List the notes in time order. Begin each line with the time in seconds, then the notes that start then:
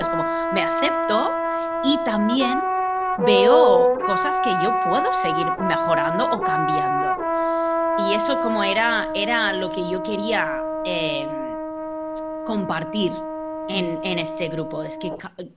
0.00 E4
2.39 F#4
3.19 B3
4.00 F#4
5.58 E4
6.41 F#4
7.18 E4
8.78 D#4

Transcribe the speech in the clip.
Es como, me acepto y también veo cosas que yo puedo seguir mejorando o cambiando. Y eso como era, era lo que yo quería em, compartir en, este grupo. Es que